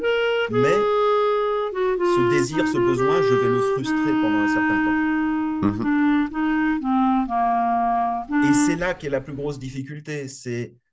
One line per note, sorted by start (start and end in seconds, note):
0.00 0.49 A#4
0.50 1.72 G#4
1.72 1.96 F#4
1.96 2.46 F4
2.49 2.73 D#4
2.73 2.95 F4
2.95 3.81 G4
3.81 5.78 D#4
5.79 6.29 D4
6.30 6.79 D#4
6.79 7.26 C4
7.26 8.24 A#3
8.28 8.77 D4